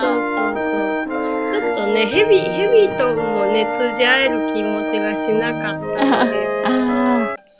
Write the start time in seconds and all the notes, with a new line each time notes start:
0.00 D4 F4 A#4 F5
0.53 D#4 G5
1.07 C4 A4 F5
1.58 A#3 D4 A#4
2.11 D#3 D#4 G5
2.38 F3
2.62 G3
2.90 D#3
3.14 A#3 D4 F5
4.22 D#4 G5
5.28 D#3
5.79 G#3 C5 D#5
6.31 G#4
6.85 C#4 C#5 E5